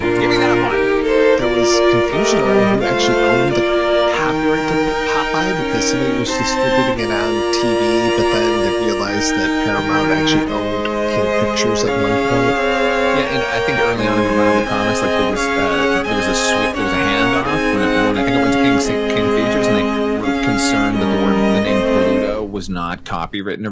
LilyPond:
<<
  \new Staff \with { instrumentName = "violin" } { \time 4/4 \tempo 4 = 86 ais'4. c''8 d''4 dis''4 | f''4 d''4 g''2~ | g''4 a''4 ais''2~ | ais''4 g''2 dis''4~ |
dis''4 f''2 g''4 | gis''2 f''8 fis''8 gis''4 | fis''4 gis''8 fis''8 f''4 dis''4~ | dis''4 f''4 dis''2 | }
  \new Staff \with { instrumentName = "violin" } { \time 4/4 f'4 g'8 a'8 ais'2 | c''4 ais'2.~ | ais'4 c''4 d''2~ | d''4 ais'2 c''4~ |
c''4 cis''2. | c''4 dis''4 cis''4 dis''4 | cis''4 gis'2.~ | gis'2 ais'4 c''4 | }
  \new Staff \with { instrumentName = "viola" } { \time 4/4 d'4 dis'4 f'4 g'4 | f'2 dis'2~ | dis'2 f'2~ | f'4 dis'2. |
gis'2. ais'4 | dis'4 gis'2. | cis'4 dis'4 cis'4 c'4~ | c'4 cis'2 c'4 | }
  \new Staff \with { instrumentName = "cello" } { \time 4/4 ais,4 ais2 a8 g8 | a4 ais4 dis4 dis'4 | cis'4 c'4 ais2~ | ais4 dis'4 dis4 gis4~ |
gis4 cis'4 c'4 ais4 | gis4 c'4 cis'4 c'4 | ais4 c'4 cis'4 gis4~ | gis4 cis'4 g4 a4 | }
>>